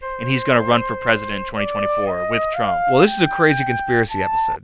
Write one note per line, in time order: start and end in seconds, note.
0.01 1.53 C5
1.55 2.05 D5
2.05 2.54 D#5
2.54 3.05 F5
3.05 4.07 G5
4.09 4.56 A5